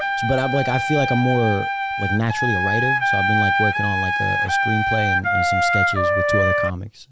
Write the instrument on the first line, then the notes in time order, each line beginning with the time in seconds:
trumpet
0.00 G5
2.28 G#5
3.00 G5
3.73 G#5
4.47 G5
5.24 F5
5.95 D5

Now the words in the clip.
but I'm like I feel like I'm more like naturally a writer, so I've been like working on like a, a screenplay and, and some sketches with two other comics,